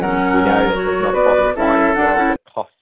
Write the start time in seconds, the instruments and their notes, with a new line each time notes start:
0.00 bassoon F#3, clarinet C#4, oboe A#4, flute F#5
0.72 clarinet F#4, flute C#5
1.13 bassoon B3, oboe B4, flute D5
1.55 bassoon C#4, clarinet E4, oboe A4, flute E5
1.94 clarinet D4, bassoon D4, flute F#5
2.15 bassoon C#4, clarinet E4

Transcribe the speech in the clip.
And we know that there's not a bottle of wine in the world that costs